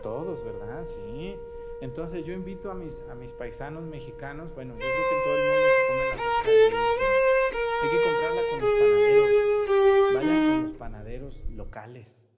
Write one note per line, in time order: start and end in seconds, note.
0.00 4.80 A#4
4.80 6.14 C5
6.17 6.44 A#4
6.45 6.71 A4
6.71 6.98 A#4
6.98 7.51 C5
7.52 8.59 A#4
8.59 9.66 G#4
9.66 10.20 G4
10.20 10.73 D#4